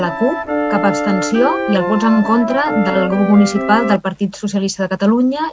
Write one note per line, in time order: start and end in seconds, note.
0.00 0.44 C#4
0.00 0.46 E4
0.00 0.46 E5
0.00 0.45 A5
0.46 1.35 D4
0.46 1.34 A4
0.46 1.34 D5
0.46 1.33 F5
1.33 1.78 E4
1.33 1.78 G4
1.33 2.01 C5
1.33 1.78 G5
1.78 2.21 F4
1.78 2.23 F4
1.78 2.44 A5
2.01 2.22 D5
2.21 2.65 C#4
2.21 2.66 E4
2.21 2.65 E5
2.48 2.65 G5
2.65 2.90 D4
2.65 3.09 A4
2.65 3.53 D5
2.65 3.09 F5
2.90 3.12 C4
3.09 3.53 B3
3.09 3.96 G4
3.09 3.33 G5
3.33 3.55 F5
3.53 3.96 C4
3.53 3.96 C5
3.53 3.96 E5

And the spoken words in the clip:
la CUP, cap abstenció i els vots en contra del grup municipal del Partit Socialista de Catalunya